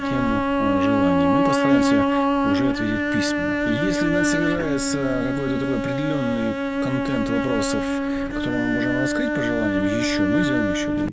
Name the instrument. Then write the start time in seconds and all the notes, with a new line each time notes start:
cello
0.00 C#4
2.74 D4
4.61 C#4
8.30 D4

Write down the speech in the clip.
тему а, желаний. Мы постараемся уже ответить письменно. Если собирается какой-то такой определенный контент вопросов, которые мы можем раскрыть по желаниям, еще мы сделаем еще один